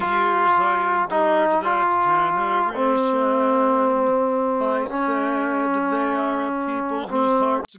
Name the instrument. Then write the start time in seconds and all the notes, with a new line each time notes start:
trombone
0.00 F4
1.10 D#4
1.64 F4
2.74 C4
4.89 C#4
7.08 C4